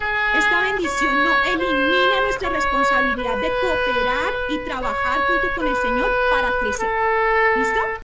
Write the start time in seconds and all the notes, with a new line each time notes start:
0.00 G#4
0.83 C#5
1.59 C5
2.43 C#5
3.17 B4
4.81 C#5
5.60 B4
6.78 A4